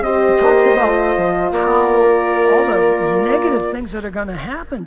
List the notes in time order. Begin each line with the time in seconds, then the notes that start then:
0.00 C4 G4 C5 D#5
0.40 A#3
0.78 A3 F4
1.16 F3
1.51 A#3 A#4 D5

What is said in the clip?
he talks about how all the negative things that are going to happen